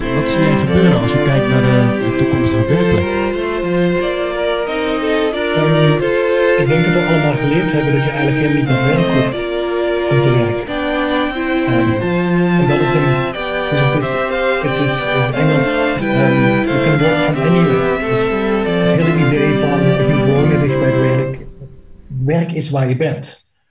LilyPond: <<
  \new Staff \with { instrumentName = "violin" } { \time 4/4 \tempo 4 = 90 c''4 d''2 c''4~ | c''2 d''4 dis''4 | d''4 c''4 f''4 g''4~ | g''4 f''8 dis''8 d''2 |
g''2 a''2 | g''4 e''8 f''8 g''4 f''4 | g''4 f''4 e''2 | d''8 e''16 f''16 d''2 c''4 | }
  \new Staff \with { instrumentName = "violin" } { \time 4/4 e'4 a'8 f'8 g'2 | a'8 ais'8 c''4. ais'4 a'8 | ais'4 a'4 ais'2~ | ais'4 c''4 ais'2 |
d''4 c''2 e''4 | d''4 c''4 d''4 c''4 | b'4 c''8 d''8 g'4 a'4~ | a'8 f'8 g'4. f'8 e'4 | }
  \new Staff \with { instrumentName = "viola" } { \time 4/4 c'2 b4 e'4 | f'2. dis'4 | f'2. dis'4~ | dis'4 c'4 f'2 |
d'4 e'4 f'2 | g'2. c'8 d'8 | e'4. d'8 c'2~ | c'2 b4 g4 | }
  \new Staff \with { instrumentName = "cello" } { \time 4/4 a8 g8 f8 d8 g4 c4 | f8 g8 a8 f8 ais4 c'4 | d'8 dis'8 f'4 d'4 dis'4~ | dis'4 a4 ais2 |
b4 c'4 f4 c'4 | b4 c'4. b8 a4 | g4 a8 b8 c'8 b8 a8 g8 | f8 d8 g8 f8 g8 f,8 c4 | }
>>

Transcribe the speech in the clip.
Wat zie jij gebeuren als je kijkt naar de, de toekomstige werkplek? Ehm, ik denk dat we allemaal geleerd hebben dat je eigenlijk helemaal niet naar werk hoeft om te werken. Ehm, en dat is een, dus het is, het is in het Engels, um, you can work from anywhere. Dus het hele idee van ik moet wonen dicht bij het werk, werk is waar je bent.